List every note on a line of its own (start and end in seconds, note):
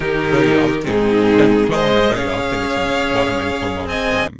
0.00 0.86 D#3
0.00 0.83 D#4
0.00 0.83 G4
0.00 0.85 A#4
0.83 1.69 G#2
0.83 1.69 C4
0.83 1.71 D#4
0.83 1.72 G#4
1.69 2.12 G#3
1.69 4.28 G#4
1.69 2.14 C5
1.69 2.15 D#5
2.14 3.86 C#4
2.14 3.86 C#5
2.14 3.86 F5
3.86 4.28 C4
3.86 4.28 D#5
3.86 4.28 G#5